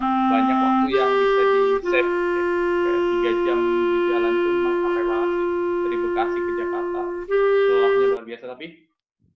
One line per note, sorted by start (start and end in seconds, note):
0.00 0.90 C4
0.90 1.81 G4
1.81 7.27 F4
7.28 8.17 G4